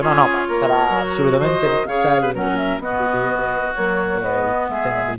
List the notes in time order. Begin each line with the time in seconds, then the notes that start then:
0.00 C#4 F4 G#4 C#5
0.48 A#3 A#4
0.89 F#3 F#4
1.39 F3 C5 D#5
1.63 D#3
1.85 C#3 G#4 C#5 F5
2.22 B4
2.34 F#3 C#4 A#4 F#5
2.57 E5
2.79 B3 F#4 D#5
3.74 F#3 A#3 C#5
4.21 B3 D#5
4.68 G#3 G#4 E5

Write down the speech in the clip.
no, no, ma sarà assolutamente necessario rivedere eh, il sistema dei